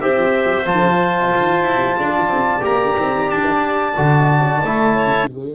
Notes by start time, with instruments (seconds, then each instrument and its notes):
0.00 double bass C4, trombone G4, clarinet C5, trumpet E5
0.65 double bass F3, trombone F4, trumpet A5
1.34 double bass F4
1.62 double bass E4
1.98 double bass D4, clarinet D5
2.27 double bass C4
2.60 double bass A#3, trombone G4, trumpet A#5
2.98 double bass C4
3.29 double bass D4, trumpet A5
3.96 double bass D3, trombone F#4
4.63 double bass A3, trombone E4
4.94 clarinet C#5